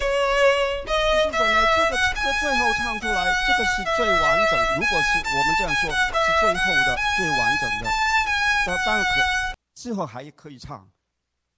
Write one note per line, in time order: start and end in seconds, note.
0.00 0.85 C#5
0.87 1.30 D#5
1.32 1.92 E5
1.92 2.13 F#5
2.15 3.01 G#5
3.01 3.85 F#5
3.85 4.80 E5
4.80 5.23 G#5
5.24 5.67 A5
5.67 5.89 G#5
5.89 6.11 F#5
6.13 6.54 E5
6.54 6.96 F#5
6.96 7.82 G#5
7.84 8.26 A5
8.26 8.67 G#5
8.67 9.53 F#5